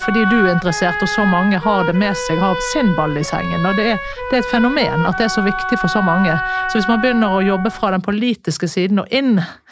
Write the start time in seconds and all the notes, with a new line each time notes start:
0.00 F#4
0.66 G#4
1.61 A#4
1.93 B4
3.19 C#5
4.16 B4
4.79 A#4
5.10 F#4